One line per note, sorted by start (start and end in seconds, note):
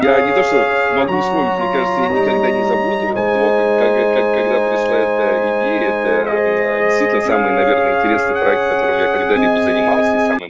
0.00 1.06 C#4
0.00 1.07 G#4
0.00 1.03 F5
0.06 3.13 C#5
1.07 2.11 F#3
1.07 1.58 F#4
1.07 3.14 A#5
1.58 2.10 F4
2.11 3.14 G3
2.11 6.26 D#4
3.13 7.25 G#3
3.13 7.27 C5
3.13 6.25 G#5
6.25 10.39 G#4
6.25 7.29 D#5
7.25 9.31 C#4
7.25 9.35 C#5
7.31 8.34 F5
8.34 9.34 F#5
9.34 10.38 C4
9.34 10.39 D#5
9.34 10.38 G#5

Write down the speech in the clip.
Я не то, что могу вспомнить, мне кажется, я никогда не забуду то, как, как, как, когда пришла эта идея. Это действительно самый, наверное, интересный проект, которым я когда-либо занимался и самый